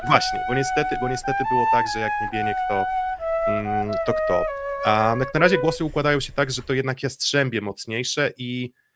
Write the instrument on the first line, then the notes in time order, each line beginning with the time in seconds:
flute
0.00 F#5
1.22 G5
1.43 A5
1.86 G#5
2.30 F#5
3.18 E5
3.62 F#5
3.87 E5
4.05 D#5
4.47 C#5
5.36 B4